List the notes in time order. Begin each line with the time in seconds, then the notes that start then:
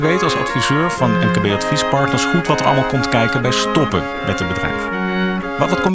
0.00 C#4 F4 G#4 C#5
0.22 C4
0.48 A#3 A#4
0.97 F3 G#4 C5
1.47 C4 D#4 D#5
1.95 C#4 F5
2.43 C4 D#4 F#5
2.93 C#4 F5
3.42 G#3 C4 D#5
3.91 C#4 F5
4.18 C4
4.40 A#3 A#4
4.67 G#3
4.91 F#3 F#5
5.41 C#4 G#4 F5
5.67 C4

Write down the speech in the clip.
weet als adviseur van MKB Adviespartners goed wat er allemaal komt kijken bij stoppen met een bedrijf. Wat, wat kom